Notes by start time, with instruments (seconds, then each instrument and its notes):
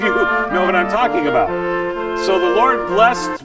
0.00 bassoon A#3, clarinet A#3, oboe F4, flute D5
0.25 bassoon A3
0.48 bassoon G3, oboe G4, flute D#5
0.74 oboe A4
0.97 bassoon D3, oboe A#4, flute F5
1.22 bassoon D#3
1.44 bassoon F3, clarinet F4, oboe A4, flute C5
1.94 bassoon A3, oboe C5
2.42 bassoon A#3, flute D5
2.68 oboe A#4
2.86 bassoon F3, flute C5
3.14 clarinet D#4, oboe A4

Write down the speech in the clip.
you know what I'm talking about. So the Lord blessed